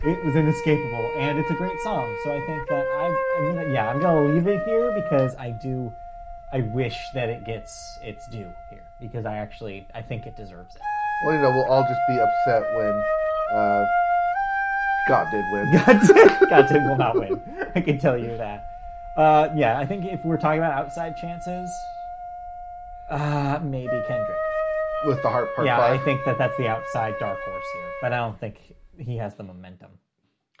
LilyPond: \new Staff \with { instrumentName = "flute" } { \time 4/4 \tempo 4 = 68 ais'2. c''4 | cis''4 dis''4 f''2~ | f''1~ | f''16 gis''4 f''4 dis''4 f''8.~ |
f''16 g''4 gis''4 g''4 f''8.~ | f''1~ | f''2. dis''4~ | dis''8 cis''2.~ cis''8 | }